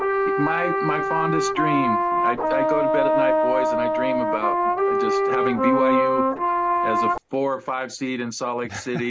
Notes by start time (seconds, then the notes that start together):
0.00 G4
1.56 F4
2.41 D#4
4.40 F4
4.76 G4
5.56 C4
6.36 F4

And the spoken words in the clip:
my my fondest dream, I, I go to bed at night, boys, and I dream about just having BYU as a four or five seed in Salt Lake City.